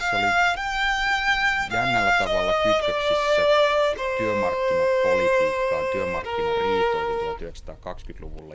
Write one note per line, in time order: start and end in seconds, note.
0.00 0.56 F5
0.56 1.69 G5
1.70 2.25 F5
2.25 2.81 D#5
2.81 3.94 D5
3.97 6.23 C5
6.24 7.37 A#4